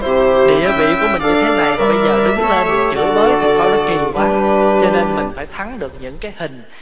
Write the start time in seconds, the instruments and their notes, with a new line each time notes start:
0.00 bassoon C3, trombone E4, viola G4, violin C5
0.61 bassoon C#4, viola E5, violin G5
1.19 bassoon D4, trombone A4, viola D5, violin F5
1.77 bassoon G3, trombone A#4, violin E5
2.36 bassoon A3, trombone A4
2.42 viola C#5
2.68 trombone G4
2.95 bassoon D3, trombone F#4, viola A4, violin D5
4.13 bassoon G3, trombone D4, viola G4, violin B4